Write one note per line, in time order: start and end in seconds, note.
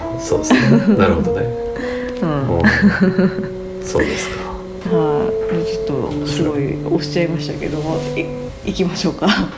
0.00 0.30 E4
0.33 0.59 D#4
0.59 0.90 C#4
0.91 1.21 B3
1.23 1.79 A#3
1.79 2.40 B3
2.40 3.01 B2
3.02 4.84 F#3
4.87 6.06 A3
6.06 7.88 D3
7.90 8.49 B3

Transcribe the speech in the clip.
そうですね。なるほどね。うん。うんそうですかはい、ちょっとすごい押しちゃいましたけどい行きましょうか。